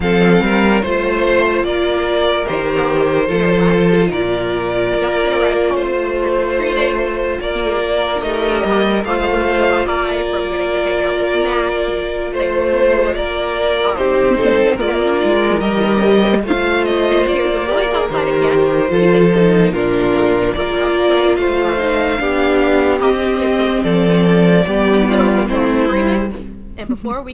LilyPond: <<
  \new Staff \with { instrumentName = "violin" } { \time 4/4 \tempo 4 = 73 f''4 c''4 d''4 c''4~ | c''4 d''2 c''4~ | c''4 d''4 dis''4 f''4 | d''2. c''4 |
d''4 c''4 d''4 dis''4 | f''8 dis''8 d''4 c''2 | ais'4 d''4 f''2 | dis''4 d''2 c''4 | }
  \new Staff \with { instrumentName = "violin" } { \time 4/4 a'8 ais'8 c''4 ais'2 | a'4 ais'2 c''4~ | c''4 ais'2 c''4 | ais'2. c''4 |
ais'4 g'8 a'8 ais'2 | c''4. ais'4. a'4 | f'4 ais'4 c''4 g'4~ | g'4 a'4 g'8 f'8 e'4 | }
  \new Staff \with { instrumentName = "viola" } { \time 4/4 c'4 f'2 g'4 | f'1~ | f'2 g'4 f'4~ | f'1~ |
f'4 dis'4 f'4 g'4 | f'4. g'16 gis'16 g'4 f'8 dis'8 | d'4 f'4. dis'8 d'4 | c'2 b4 c'8 e'8 | }
  \new Staff \with { instrumentName = "cello" } { \time 4/4 f8 g8 a4 ais4 dis4 | f4 ais,4 ais4 a4~ | a4 ais4 a8 g8 a4 | ais2. a4 |
ais4 c'4 ais8 gis8 g4 | a4 ais4 dis4 f4 | ais,4 ais4 a4 b4 | c'4 f4 g4 a8 g8 | }
>>